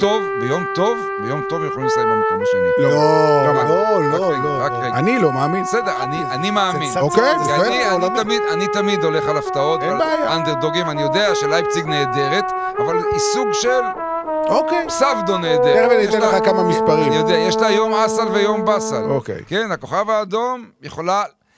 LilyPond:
\new Staff \with { instrumentName = "trombone" } { \time 4/4 \tempo 4 = 100 g'2. a'4 | b'4 a'2 fis'4~ | fis'2.~ fis'8. f'16~ | f'8. fis'4 gis'2 fis'16~ |
fis'8. e'4. dis'8 gis'4 fis'16~ | fis'4~ fis'16 gis'16 a'16 gis'4 fis'8 e'8 dis'16~ | dis'8. e'4 b4 a4~ a16~ | a1 | }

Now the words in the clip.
טוב, ביום טוב, ביום טוב הם יכולים לסיים במקום השני. לא, לא, לא. לא, לא, לא. לא. אני לא מאמין. בסדר, אני, מאמין. אוקיי, זה בסדר. אני. תמיד, אני תמיד הולך על הפתעות בעיה. אנדרדוגים, אני יודע שלייפציג נהדרת, אבל היא סוג של אוקיי. פסבדו נהדרת. תכף אני אתן לה- לך כמה מספרים. אני יודע, יש לה יום אסל ויום באסל. אוקיי. כן, הכוכב האדום יכולה...